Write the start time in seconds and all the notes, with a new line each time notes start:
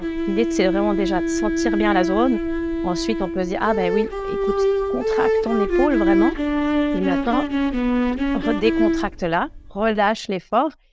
0.00 E4
3.63 A4
4.11 G4
5.01 A4
5.46 G4
5.69 F4
5.90 E4
6.36 D4
7.01 C#4
7.30 D4
7.50 C#4
7.72 B3
8.18 C#4
8.42 D4
8.62 E4